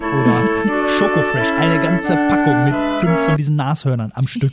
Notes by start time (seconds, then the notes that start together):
0.00 A3 E4 A4 C#5
0.65 D4 F#4 D5
1.33 C#4 E4 E5
2.01 D4 F#5
2.70 G#3 B4 E5
3.04 A#3 C#4 C#5